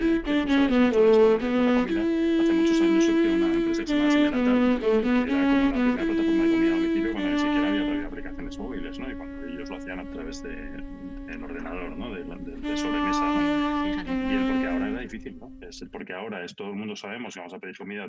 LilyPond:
\new Staff \with { instrumentName = "viola" } { \time 4/4 \tempo 4 = 128 e'8 d'8 cis'8 b8 a4 b4 | e'1~ | e'16 d'4 b4 a8 b8 cis'8.~ | cis'16 b8 e'2~ e'8 d'8.~ |
d'4~ d'16 cis'2~ cis'8.~ | cis'1~ | cis'2. d'4~ | d'2 c'2 | }